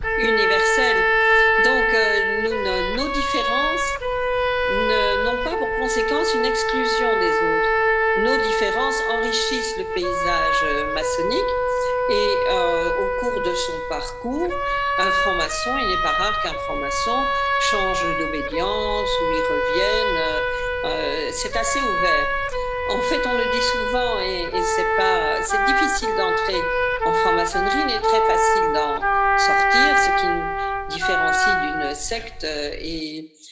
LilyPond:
\new Staff \with { instrumentName = "oboe" } { \time 4/4 \tempo 4 = 60 a'2~ a'8 b'8 cis''4 | b'4. a'2~ a'8~ | a'2 cis''4 b'4~ | b'2~ b'8 cis''4 dis''8~ |
dis''8 cis''2 b'4.~ | b'4. cis''4 b'4.~ | b'8 a'4 g'8 a'8 b'8 a'8 g'8 | a'4 g'2 fis'4 | }